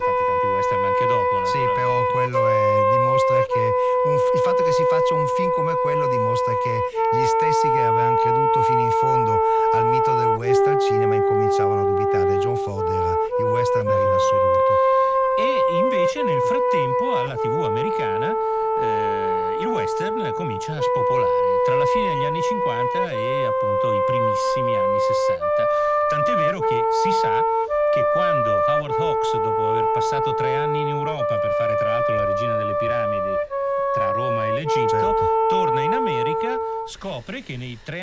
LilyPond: \new Staff \with { instrumentName = "saxophone" } { \time 4/4 \tempo 4 = 52 b'2 c''4 b'4~ | b'2 a'2~ | a'4 g'2 a'8 b'8 | c''2 b'4 a'4~ |
a'2 b'2 | c''2 d''4 a'4 | d''4 a'2 d''4~ | d''4 cis''4 a'2 | }